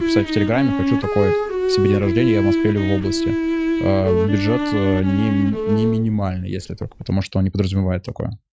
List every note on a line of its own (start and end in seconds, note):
0.00 0.25 E4
0.25 0.50 D#4
0.52 1.02 C#4
1.02 1.49 G#4
1.49 2.00 F#4
2.04 2.75 E4
2.75 3.00 D#4
3.03 4.03 E4
4.03 4.28 A3
4.28 5.02 D4
5.02 5.52 C#4
5.52 6.03 A3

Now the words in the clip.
писать в Телеграме, хочу такой себе день рождения, я в Москве или в области. Э, бюджет э, не, не минимальный, если только, потому что он не подразумевает такое.